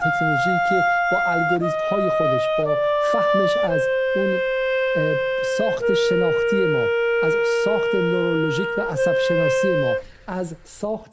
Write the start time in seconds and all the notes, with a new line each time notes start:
0.00 F5
1.59 D#5
2.65 D5
3.68 C5
5.79 A#4
8.94 C5